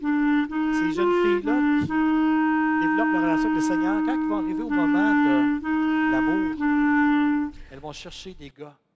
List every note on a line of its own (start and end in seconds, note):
0.00 0.47 D4
0.47 0.94 D#4
0.94 1.41 F4
1.41 1.86 D4
1.86 4.67 D#4
4.67 5.60 D4
5.60 6.54 D#4
6.57 7.50 D4